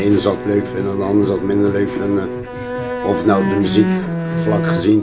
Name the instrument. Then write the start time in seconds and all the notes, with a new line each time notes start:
cello
0.00 B2
2.45 B3
3.24 G3
3.61 F#3
4.05 E3